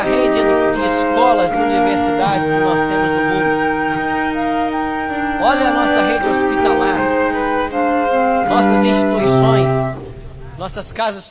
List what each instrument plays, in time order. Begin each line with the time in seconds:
0.00 double bass C4, clarinet D#4, violin G4, flute D#5
0.39 double bass A#3
0.75 double bass G#3, violin C5, flute F5
1.50 double bass A#3, clarinet D4, violin A#4
2.26 double bass D#3, clarinet D#4, flute G5
3.97 double bass D#4
4.33 flute F5
4.71 flute G5
5.09 double bass D4
5.44 double bass C4, clarinet D4, violin D5
5.82 double bass B3
6.19 double bass C4, clarinet D#4, violin G4
6.59 double bass A#3
6.95 double bass G#3, violin C5
7.33 violin B4
7.69 clarinet D4, violin C5, flute F5
8.10 clarinet C4
8.45 double bass G3, clarinet D4, violin B4
8.85 flute E5
9.20 double bass C3, clarinet C4, violin G4